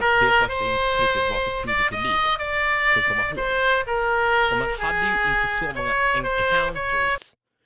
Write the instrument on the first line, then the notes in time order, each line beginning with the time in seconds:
oboe
0.00 A#4
0.48 C5
1.66 D5
1.91 D#5
2.38 D5
3.36 C5
3.86 A#4
4.78 G#4
5.75 C#5
6.23 C5
6.74 C#5